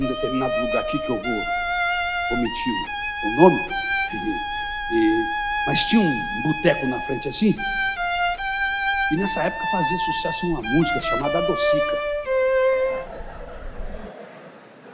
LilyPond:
\new Staff \with { instrumentName = "violin" } { \time 4/4 \tempo 4 = 147 dis''2. f''4~ | f''2 ais''4 gis''4~ | gis''4 g''4 gis''2~ | gis''1~ |
gis''2~ gis''8 g''4 f''8~ | f''8 g''2 a''4.~ | a''2 g''8 f''8 e''8 d''8~ | d''2 c''2 | }